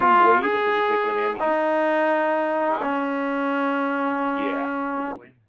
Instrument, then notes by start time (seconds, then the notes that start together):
trombone
0.00 F4
0.42 G#4
1.39 D#4
2.81 C#4